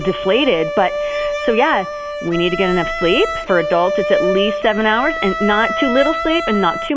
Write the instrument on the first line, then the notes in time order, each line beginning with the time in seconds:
violin
0.00 D5
2.30 E5
3.47 D5
4.62 E5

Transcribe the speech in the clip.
deflated. But so, yeah we need to get enough sleep. For adults, it's at least seven hours, and not too little sleep and not too